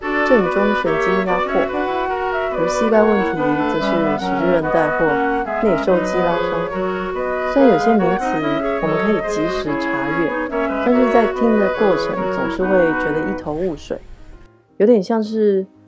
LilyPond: <<
  \new Staff \with { instrumentName = "flute" } { \time 4/4 \tempo 4 = 143 d''2 e''4 d''8 e''8 | fis''4. e''8 d''4 fis''4~ | fis''4 e''4 fis''8 e''8 dis''4 | fis''4 e''4 dis''4 cis''4~ |
cis''4 dis''4 f''4 fis''4 | e''4 dis''2 cis''4~ | cis''4 e''2 dis''4 | cis''2 b'2 | }
  \new Staff \with { instrumentName = "oboe" } { \time 4/4 a'4 b'4 cis''4 d''8 cis''8 | b'4 ais'4 b'4 cis''4 | b'2 ais'4 fis'4~ | fis'4 gis'8 ais'8 b'2 |
ais'4 b'2 cis''8 dis''8~ | dis''8 cis''4. c''4 gis'4~ | gis'4 cis''8 b'8 cis''4 b'4~ | b'4 ais'4 fis'2 | }
  \new Staff \with { instrumentName = "clarinet" } { \time 4/4 fis'2 g'4 fis'4~ | fis'2.~ fis'8 e'8 | d'4 cis'8 b8 cis'4 b4 | cis'4 b8 cis'8 dis'8 b8 gis'4 |
fis'2 gis'4 fis'8 dis'8 | e'8 gis'8 a'4 gis'8 fis'8 e'4~ | e'8 dis'8 cis'4 fis'2 | gis'4 fis'8 e'8 dis'2 | }
  \new Staff \with { instrumentName = "bassoon" } { \time 4/4 d'4 b4 ais4 b8 cis'8 | d'8 e'8 fis'4 b4 ais4 | b8 a8 g4 fis4 b4 | ais4 gis4 fis4 f4 |
fis4 b4 ais8 gis8 ais8 c'8 | cis'4 fis4 gis4 cis4 | cis'8 b8 ais8 gis8 ais4 b4 | e4 fis4 b,2 | }
>>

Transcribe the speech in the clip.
正中神经压迫，而膝盖问题则是十字韧带或内收肌拉伤。虽然有些名词我们可以及时查阅，但是在听的过程总是会觉得一头雾水，有点像是